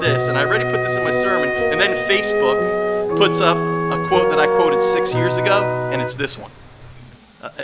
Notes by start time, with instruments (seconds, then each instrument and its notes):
0.00 tuba B2, trombone B3, horn F#4, trumpet D#5
1.05 tuba B3
1.57 tuba A#3
2.07 tuba G#3, horn G#4
2.57 tuba F#3
3.08 tuba E3, trumpet C#5
4.09 tuba F#3, trombone A#3, horn F#4
5.10 tuba B2, trombone D#4, trumpet B4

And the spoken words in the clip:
this, and I already put this in my sermon, and then Facebook puts up a quote that I quoted six years ago, and it's this one. Uh,